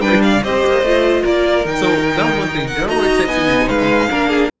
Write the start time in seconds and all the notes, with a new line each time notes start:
0.00 G3 D4 B4 G5
0.22 D5 F5
0.43 C4 G4 C5 D#5
0.65 A#3
0.82 A3 F4
1.22 A#3 A#4 D5
1.64 D#3 D#4 G5
2.67 F#5
2.85 D#4 F#4 D#5 A#5
3.26 B3 D#4 G#5
3.67 G#3 B4 F5
4.09 A#3 D4 A#4
4.29 G#4